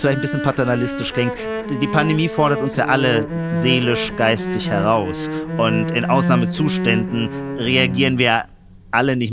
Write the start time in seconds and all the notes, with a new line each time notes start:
0.00 D4
0.55 C#4
1.10 B3
1.37 A3
1.63 G#3
2.18 A3
2.74 D3
3.28 E3
3.81 A3
4.09 G#3
4.37 F#3
4.63 E3
4.94 D#3
5.46 E3
5.98 F3
6.57 F#3
7.08 C#3
7.65 F#2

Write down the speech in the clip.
vielleicht ein bisschen paternalistisch klingt, die Pandemie fordert uns ja alle seelisch, geistig heraus. Und in Ausnahmezuständen reagieren wir alle nicht